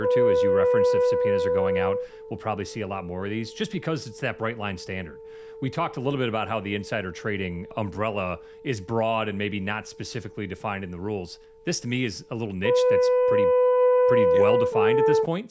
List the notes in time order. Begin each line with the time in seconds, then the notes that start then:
0.00 B4
2.09 A4
12.62 B4
14.72 A4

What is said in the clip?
or two. As you referenced, if subpoenas are going out, we'll probably see a lot more of these just because it's that bright line standard. We talked a little bit about how the insider trading umbrella is broad and maybe not specifically defined in the rules. This to me is a little niche that's pretty pretty yeah. well defined at this point.